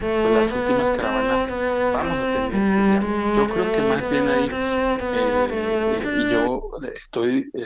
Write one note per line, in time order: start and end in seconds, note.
0.00 0.49 A3
0.49 0.99 B3
1.02 1.48 C4
1.48 1.98 B3
2.01 2.51 C4
2.52 3.01 G3
3.01 3.49 G#3
3.49 3.99 A3
3.99 4.49 B3
4.50 4.99 C4
4.99 5.49 B3
5.49 5.99 A3
6.03 6.47 D4